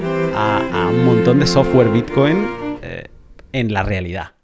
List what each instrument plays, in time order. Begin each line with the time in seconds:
0.00 cello E3, viola C4, violin G4 C5
0.34 cello C3, violin E4
0.68 cello F3, violin F4 A4
1.36 viola A3, violin C4 F4
1.70 cello D#3
2.05 cello D3, viola A#3, violin F4 A#4
2.44 cello A#2
2.58 violin D4